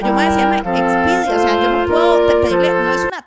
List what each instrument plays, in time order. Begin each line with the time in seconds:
0.00 bassoon G3, clarinet E4, oboe A#4, flute G5
0.63 bassoon F3, clarinet C4, oboe A4, flute F5
1.26 bassoon A3, clarinet F4, oboe C5
1.86 bassoon A#3, oboe A#4, flute D5
2.48 bassoon F3, oboe A4, flute C5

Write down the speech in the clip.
Yo, madre, se llama Expedia, o sea, yo no puedo te- pedirle, no es una